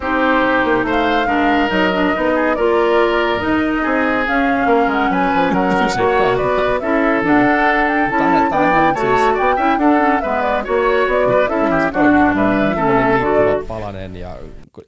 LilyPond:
<<
  \new Staff \with { instrumentName = "flute" } { \time 4/4 \tempo 4 = 141 c''2 f''2 | dis''2 d''2 | dis''2 f''4. fis''8 | gis''4 fis''2 d''4 |
e''4 fis''4. g''8 a''4 | g''4 a''4 g''4 fis''4 | e''8 d''8 cis''4 d''4 e''4 | fis''4 e''2 d''4 | }
  \new Staff \with { instrumentName = "oboe" } { \time 4/4 g'2 c''4 ais'4~ | ais'4. gis'8 ais'2~ | ais'4 gis'2 ais'4 | b'4 ais'4 cis''4 b'4 |
a'1 | d''4 cis''4 d''8 e''8 a'4 | b'4 cis''4. b'8 a'8 g'8 | fis'4 b'4 a'2 | }
  \new Staff \with { instrumentName = "clarinet" } { \time 4/4 dis'2. d'4 | dis'8 d'8 dis'4 f'2 | dis'2 cis'2~ | cis'2 fis'2 |
e'4 d'2 e'4 | d'8 e'8 fis'4. e'8 d'8 cis'8 | b4 fis'2 e'4 | d'2 cis'4 fis'4 | }
  \new Staff \with { instrumentName = "bassoon" } { \time 4/4 c'4. ais8 a4 gis4 | fis4 b4 ais2 | dis'4 c'4 cis'4 ais8 gis8 | fis8 f8 fis4 ais4 b4 |
cis'4 d'2 cis'4 | b4 a4 b8 cis'8 d'4 | gis4 ais4 b4 cis'4 | d'4 g4 a4 d4 | }
>>